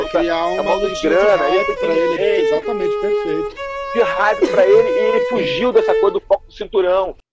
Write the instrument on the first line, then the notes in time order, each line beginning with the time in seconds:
violin
0.00 D#5
1.10 C#5
1.76 B4
2.18 A4
2.63 G#4
3.56 C#5
4.42 B4
5.71 A4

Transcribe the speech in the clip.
multa, criar uma, é uma multa de grana. ele foi ele, exatamente, perfeito. De raiva para ele, e ele fugiu dessa coisa do foco do cinturão.